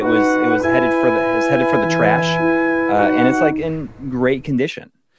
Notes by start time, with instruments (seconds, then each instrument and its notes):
0.00 tuba D#4, trombone F#4, horn B4, trumpet F#5
0.62 trombone E4, tuba E4, trumpet G#5
1.81 tuba E3
2.38 tuba E4
2.96 tuba D#4, trombone F#4, trumpet F#5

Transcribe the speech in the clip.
it was it was headed for the is headed for the trash, uh, and it's like in great condition.